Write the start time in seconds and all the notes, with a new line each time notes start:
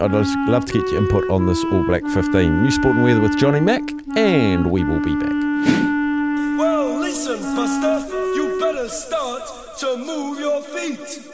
0.00 C#4
0.67 F#4
1.34 E4
1.99 D4
4.05 C#4
4.73 D4
7.38 C#4
8.07 F#4